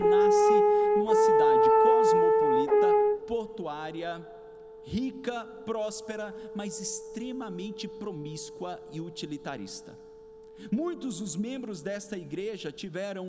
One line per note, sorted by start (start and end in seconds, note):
0.00 1.07 G#4
1.07 2.68 A4
2.68 3.19 G#4
3.19 12.83 A4